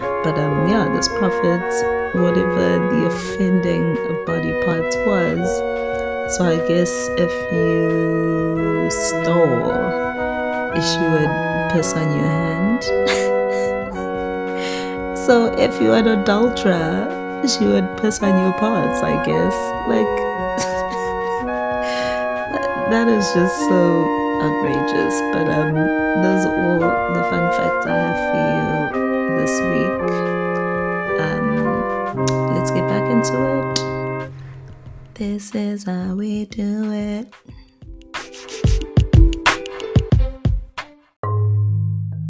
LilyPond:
<<
  \new Staff \with { instrumentName = "trumpet" } { \time 4/4 \tempo 4 = 56 cis''1 | dis''8 e''8 fis''4 dis''2 | e''4 fis''4 gis''4 e''4~ | e''4 fis''2.~ |
fis''4 gis''4 ais''2 | gis''2 ais''4 gis''4 | g''4 f''4 g''4 dis''4 | d''2 c''2 | }
  \new Staff \with { instrumentName = "horn" } { \time 4/4 gis'4 ais'4 b'4 ais'4 | b'4 cis''4 b'2~ | b'1~ | b'4 ais'2.~ |
ais'4 cis''4. b'8 cis''8 ais'8 | dis''4 cis''8 b'8 ais'2~ | ais'4 d''8 c''8 d''4 c''4~ | c''4 b'4 g'2 | }
  \new Staff \with { instrumentName = "trombone" } { \time 4/4 f'4. fis'8 gis'4 fis'4~ | fis'1 | e'4. dis'8 e'8 dis'8 cis'4 | b4 cis'2.~ |
cis'4 f'4 fis'2~ | fis'4 f'2. | dis'4 f'4 d'4 g'4 | gis'4 g'8 f'8 dis'2 | }
  \new Staff \with { instrumentName = "tuba" } { \time 4/4 cis'8 c'8 ais4 f4 fis4 | b4 ais4 b4 a4 | gis8 e8 b4 e4 fis4 | g4 fis2.~ |
fis4 cis'8 b8 ais8 gis8 fis4 | b4 cis'4 d'2 | dis'4 ais4 b4 c'4 | f4 g4 c2 | }
>>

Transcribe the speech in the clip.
But um, yeah, this prophet, whatever the offending body part was. So I guess if you stole, she would piss on your hand. so if you had adulterer, she would piss on your parts, I guess. Like that is just so outrageous. But um, those are all the fun facts I have for you this week. Um, let's get back into it. This is how we do it.